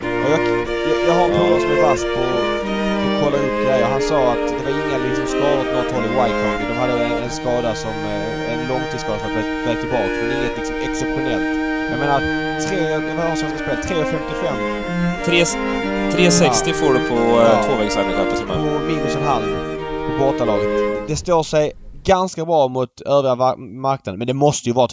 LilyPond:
<<
  \new Staff \with { instrumentName = "violin" } { \time 4/4 \tempo 4 = 91 ais'4 d''4 c''4 d''4 | dis''8 d''8 c''4 ais'2 | dis''4 f''2 g''4~ | g''2. gis''4 |
g''1~ | g''2 f''2~ | f''4 g''4 f''2 | dis''2 ais'4 c''4 | }
  \new Staff \with { instrumentName = "violin" } { \time 4/4 f'4 ais'4 c''4 ais'4~ | ais'4 gis'2 g'4~ | g'4 c''4 ais'2~ | ais'1~ |
ais'1~ | ais'4 c''2 ais'4~ | ais'8 gis'8 g'4 c''4 ais'8 f'8 | g'2. gis'4 | }
  \new Staff \with { instrumentName = "viola" } { \time 4/4 d'4 f'2. | dis'2 d'4 dis'4~ | dis'2 d'4 dis'4~ | dis'2. f'4 |
dis'1~ | dis'2. d'8 c'8 | d'4 dis'2 d'4 | ais2 dis'2 | }
  \new Staff \with { instrumentName = "cello" } { \time 4/4 ais,4 ais4 a4 ais8 gis8 | g4 gis4 ais4 dis'8 d'8 | c'8 ais8 gis4 ais4 dis4~ | dis2 dis'4 d'4 |
dis'2 dis2 | dis'8 d'8 c'8 ais8 gis8 f8 ais8 gis8 | g8 f8 dis4 gis4 ais4 | dis2. gis4 | }
>>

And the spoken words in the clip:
Och jag, jag, jag har en Ja. polare som är vass på, på att kolla upp grejer. Han sa att det var inga liksom skador åt något håll i Wycombe. De hade en, en skada som, eh, en långtidsskada som var väg, tillbaks men inget liksom exceptionellt. Men jag menar, tre, vad har Svenska Spel? 3,55 3 360 får du på Ja. ja. tvåvägshandikappet på minus en halv på bortalaget. Det, det står sig ganska bra mot övriga marknaden men det måste ju vara ett